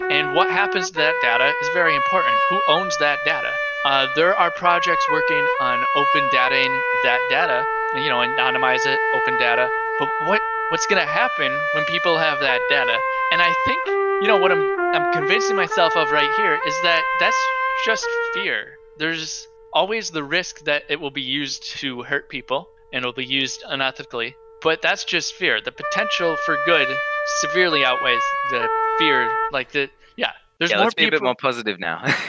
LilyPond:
\new Staff \with { instrumentName = "trumpet" } { \time 4/4 \tempo 4 = 65 fis'4 b'4 cis''4 d''4~ | d''4 cis''8 b'8 cis''4 b'4 | a'1 | d''4. b'8 c''4 g'4 |
f'8 g'8 a'4 c''4. ais'8 | a'1~ | a'1 | d''2 cis''4 a'4 | }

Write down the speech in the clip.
And what happens to that data is very important. Who owns that data? Uh, there are projects working on open dataing that data, you know, anonymize it, open data. But what what's going to happen when people have that data? And I think, you know, what I'm I'm convincing myself of right here is that that's just fear. There's always the risk that it will be used to hurt people and it'll be used unethically. But that's just fear. The potential for good severely outweighs the fear. Like the yeah, there's yeah, more let's be a bit more positive now.